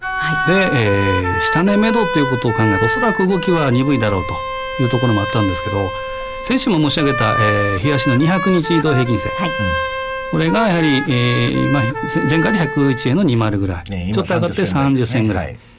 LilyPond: \new Staff \with { instrumentName = "oboe" } { \time 4/4 \tempo 4 = 146 fis'2 b'4 a'4 | b'2 a'2 | b'4 c''2.~ | c''1~ |
c''4 d''2 c''4 | cis''4 a'8 f'8 c''2~ | c''4. ais'8 gis'4 cis''4 | c''4 a'2. | }